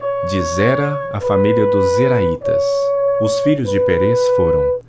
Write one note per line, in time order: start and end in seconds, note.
0.00 1.19 C#5
1.21 2.41 B4
2.41 3.61 C#5
3.64 4.81 B4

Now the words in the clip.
De Zera, a família dos Zeraitas. Os filhos de Perez foram